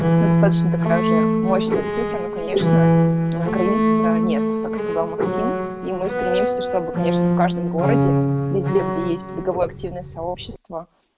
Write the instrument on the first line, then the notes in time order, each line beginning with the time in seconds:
double bass
0.00 E3
0.85 A3
1.74 G#3
2.61 E3
3.46 A3
4.77 G#3
5.23 F#3
6.07 B3
6.94 F3
7.79 C#3
8.66 F#3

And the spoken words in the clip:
ну, достаточно такая уже мощная цифра, но, конечно, границ нет, как сказал Максим. И мы стремимся, чтобы, конечно, в каждом городе, везде, где есть беговое активное сообщество,